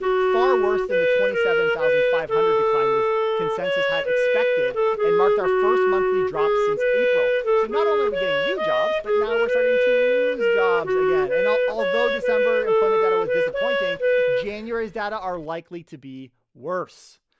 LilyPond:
\new Staff \with { instrumentName = "clarinet" } { \time 4/4 \tempo 4 = 133 fis'2 b'4 ais'4 | b'4 a'2. | cis''4 b'4. a'8 gis'4 | fis'2 gis'4 b'4~ |
b'8 a'8 gis'4 cis''4 dis''4 | gis'8 ais'8 b'2 ais'4 | fis'4 b'4 cis''4 b'4 | a'4. b'8 cis''4 b'4 | }